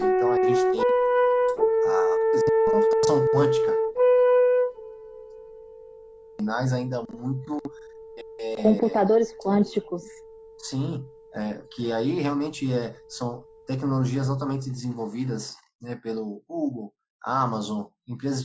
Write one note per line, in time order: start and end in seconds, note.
0.00 0.78 F#4
0.78 1.56 B4
1.59 3.95 A4
3.95 4.74 B4
4.74 14.78 A4